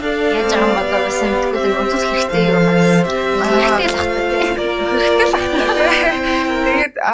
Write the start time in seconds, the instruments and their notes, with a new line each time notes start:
0.00 cello D4, viola A4, violin D5 F5
0.39 cello C4
0.78 cello B3, viola G4
1.53 cello C4, violin C5 E5
2.29 cello F3, viola A4, violin F5
3.03 cello C4, viola G4, violin E5
3.80 cello A3, viola F4, violin F5
4.56 cello A#3, violin A#4 D5
5.31 cello B3, violin D5 G5
6.09 cello C4, viola E4, violin C5
6.47 violin A#4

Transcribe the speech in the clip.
яаж байгаа юм бол бас мэдгүй л энэ үзүүл хэрэгтэй юу бас. Аа. Хэрэгтэй л ах та тий. Хэрэгтэй л ах та тий. Тэгээд